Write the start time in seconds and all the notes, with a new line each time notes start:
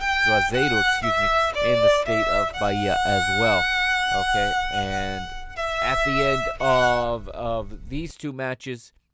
0.00 G5
0.53 F#5
1.02 E5
1.54 D5
2.05 E5
2.53 F#5
5.55 E5
6.59 F#5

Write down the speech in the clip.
Juazeiro, excuse me, in the state of Bahia as well. Okay, and at the end of of these two matches,